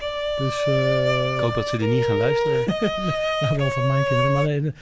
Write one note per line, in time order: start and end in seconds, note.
0.00 1.79 D5
1.80 2.68 A#4
2.68 3.57 D#5
3.59 4.47 C#5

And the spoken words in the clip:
Dus, ik hoop dat ze er niet gaan luisteren. nou, wel van mijn kinderen. Maar, nee,